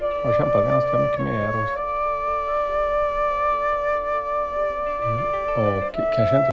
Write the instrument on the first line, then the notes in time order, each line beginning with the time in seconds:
flute
0.00 D5
1.17 C#5
1.76 D5
5.93 E5